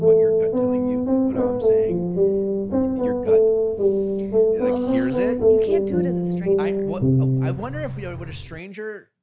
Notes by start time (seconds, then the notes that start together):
0.00 A3
0.52 B3
1.06 C4
1.36 B3
1.61 A3
1.88 F3
2.15 G3
2.71 C4
2.98 B3
3.25 A3
3.78 G3
4.31 A3
4.59 B3
4.86 C4
5.12 B3
5.40 A3
5.67 G3
5.91 F3
6.44 G3
7.01 C3